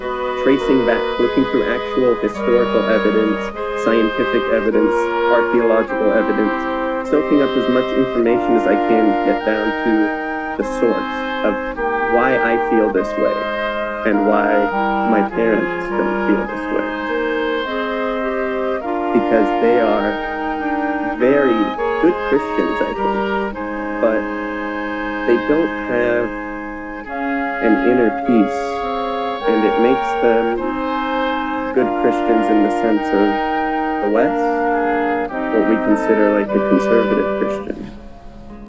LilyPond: <<
  \new Staff \with { instrumentName = "flute" } { \time 4/4 \tempo 4 = 51 dis''1 | cis''4 c''4 dis''4 f''4 | g''4 gis''4 g''4 dis''4 | f''8 g''8 gis''2 dis''4 |
f''4 g''4 gis''4 ais''4 | gis''2. f''4~ | f''4 g''4 gis''4 f''4 | g''4 f''4 dis''4 d''4 | }
  \new Staff \with { instrumentName = "oboe" } { \time 4/4 b'2 cis''4 c''4 | ais'8. gis'16 g'4 c''4 ais'4~ | ais'4 c''4 g'4 c''4 | ais'4 gis'8 ais'8 c''2 |
ais'2 dis''8 cis''16 c''16 cis''8 ais'8 | c''2. gis'4 | cis''2 c''4 ais'4~ | ais'4. gis'8 g'8 a'8 b'4 | }
  \new Staff \with { instrumentName = "clarinet" } { \time 4/4 fis'4 gis'4 ais'4 gis'8 g'8 | f'4 e'4 g'4 f'4 | dis'1 | d'8 e'8 f'4 dis'4 gis'8 g'8 |
f'4 dis'4. gis'4 g'8 | dis'2. cis'4 | gis'4 ais'4 dis'4 f'4 | dis'4 d'4 dis'4 g'4 | }
  \new Staff \with { instrumentName = "bassoon" } { \time 4/4 b8 ais8 gis4 g4 gis4 | ais4 c'2 d'4 | dis'4 c'4 ais4 gis4~ | gis8 g8 f8 g8 gis8 ais8 c'4 |
d'4 dis'8 d'8 c'8 ais16 gis16 dis'8 g8 | gis2. cis'4~ | cis'8 c'8 ais4 c'4 d'4 | dis'4 ais4 c'4 g4 | }
>>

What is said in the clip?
tracing back, looking through actual historical evidence, scientific evidence, archaeological evidence, soaking up as much information as I can to get down to the source of why I feel this way and why my parents don't feel this way. Because they are very good Christians, I think, but they don't have an inner peace, and it makes them good Christians in the sense of the West, what we consider like a conservative Christian.